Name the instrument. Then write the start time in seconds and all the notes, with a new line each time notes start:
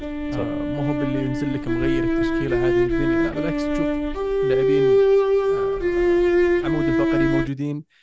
viola
0.00 D4
1.67 E4
2.49 F4
2.90 E4
3.33 D4
4.14 G4
5.80 F4
6.63 E4